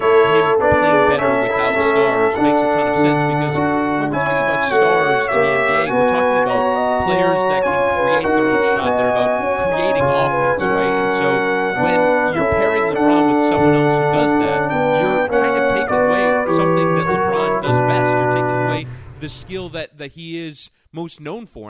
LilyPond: <<
  \new Staff \with { instrumentName = "trumpet" } { \time 4/4 \tempo 4 = 102 cis''4 d''4 e''2 | fis''2. gis''4 | fis''4 e''4 gis''4 ais''4~ | ais''4 gis''4 fis''4 gis''4~ |
gis''2 fis''2~ | fis''4 e''4 fis''2~ | fis''4 g''4 fis''4 d''4 | cis''2 b'2 | }
  \new Staff \with { instrumentName = "horn" } { \time 4/4 a'4. gis'8 a'2~ | a'2. cis''4~ | cis''2 b'4 cis''8 dis''8 | cis''4. b'8 ais'4 dis''4 |
cis''4. b'8 ais'2 | b'4 a'2.~ | a'4 b'4 cis''4 b'4~ | b'4 ais'4 fis'2 | }
  \new Staff \with { instrumentName = "trombone" } { \time 4/4 e'4 d'4 cis'8 e'8 cis'4 | d'2 fis'4 e'4 | fis'4 g'4 fis'2~ | fis'4 f'4 fis'2~ |
fis'8 dis'8 f'4 cis'2 | d'4 e'4 d'2~ | d'2 cis'4 fis'4 | g'4 fis'8 e'8 d'2 | }
  \new Staff \with { instrumentName = "tuba" } { \time 4/4 a4 b4 cis'4 a4 | d'4 d4 d'4 cis'4 | a4 ais4 b2 | fis4 cis'4 dis'8 cis'8 b4 |
cis'4 cis4 fis2 | b4 cis'4 d'4 d4 | d'8 cis'8 b4 ais4 b4 | e4 fis4 b,2 | }
>>